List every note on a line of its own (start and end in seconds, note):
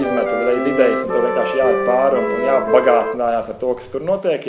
0.00 0.54 B3
0.00 1.05 G4
0.00 0.55 D5
0.00 0.26 G5
0.26 0.52 F5
0.52 1.06 C4
0.52 2.14 C5
0.52 1.04 E5
1.06 1.58 F#3
1.06 1.57 A4
1.06 2.13 D5
1.57 2.10 G3
1.57 2.09 G4
2.10 2.62 G#3
2.10 3.17 E4
2.10 2.66 B4
2.10 2.65 E5
2.66 3.19 A3
2.66 3.19 A4
2.66 3.19 C5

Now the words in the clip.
izmet uzreiz idejas, un tev vienkārši jāiet pāri un, un jābagātinājās ar to, kas tur notiek.